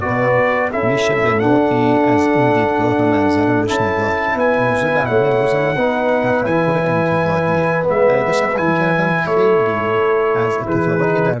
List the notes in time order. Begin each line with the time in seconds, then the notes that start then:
0.00 B3 F#4 B4 D5
0.71 C#4 E4 A4 E5
1.39 D4 F#5
3.67 C#4 E4 A5
4.34 B3 B4 G#5
5.05 A3 C#5 F#5
5.76 B3 D#4 B4
6.45 E3 E4 G#5
7.83 G#3 B3
7.89 E5
8.57 E3 E4 G#5
9.25 A3 A4 C#5
10.65 E3 G#4 B4
10.99 D#4